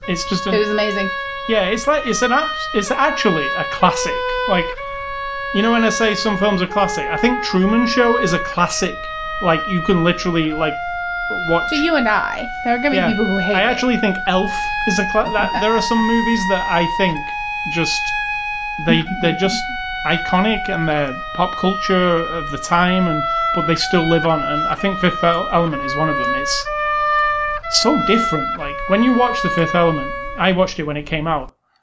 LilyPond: \new Staff \with { instrumentName = "oboe" } { \time 4/4 \tempo 4 = 63 cis''2 dis''4 cis''4 | b'4 cis''2 gis'4 | cis''4 dis''2 f''4~ | f''4 fis''2 gis''4 |
ais''2 gis''2 | fis''2 dis''2 | e''4 fis''8 e''8 dis''4 cis''4 | d''4 e''4 cis''2 | }